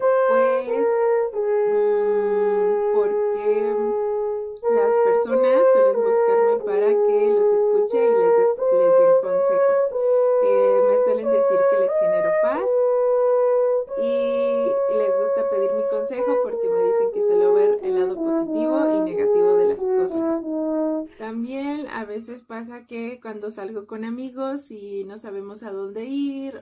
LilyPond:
\new Staff \with { instrumentName = "horn" } { \time 4/4 \tempo 4 = 91 c''4 ais'4 gis'2~ | gis'2. ais'4 | c''4 ais'4 gis'2 | ais'4 c''4 cis''4 b'4~ |
b'4 cis''4 dis''4 b'4~ | b'4 cis''2.~ | cis''8 b'8 ais'4 gis'4 fis'8 e'8 | dis'4 gis'4 fis'8 e'8 dis'4 | }